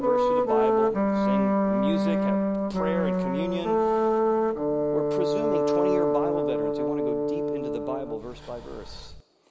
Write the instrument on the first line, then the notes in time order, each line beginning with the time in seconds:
bassoon
0.00 B3
0.45 A3
0.93 G3
2.72 F#3
3.63 A3
4.55 D3